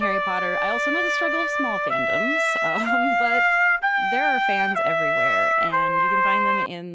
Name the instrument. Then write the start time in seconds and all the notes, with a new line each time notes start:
trumpet
0.00 D5
1.89 E5
2.85 F5
3.81 G5
4.75 E5
5.71 C5